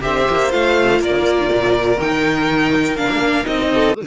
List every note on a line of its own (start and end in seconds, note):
0.00 0.28 C4
0.00 0.49 G4
0.00 1.00 C5
0.00 0.51 E5
0.28 0.53 A#3
0.49 1.00 A3
0.49 1.97 F4
0.49 1.01 F5
1.00 1.49 A#3
1.00 3.71 A#4
1.00 2.00 D5
1.52 1.98 A#2
1.98 2.96 D#3
1.98 2.97 D#4
1.98 2.96 G5
2.96 3.45 A#3
2.96 3.43 D4
2.96 3.45 F5
3.43 3.94 C4
3.43 3.92 D#4
3.43 3.94 D#5
3.74 3.94 A4